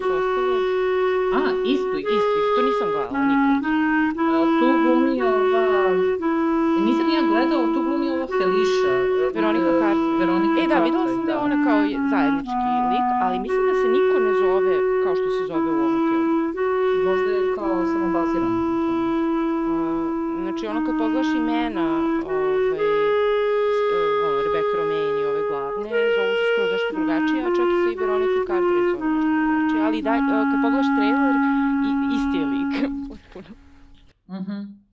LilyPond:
\new Staff \with { instrumentName = "clarinet" } { \time 4/4 \tempo 4 = 58 fis'2 gis'4 cis'8 dis'8 | e'4 fis'4 e'2 | fis'4 e'2 d'8 cis'8 | b4 fis'2 e'4 |
fis'4 e'2. | dis'4 e'8 fis'8 gis'2~ | gis'4 ais'4 dis'8 f'8 fis'8 f'8 | dis'4 cis'2. | }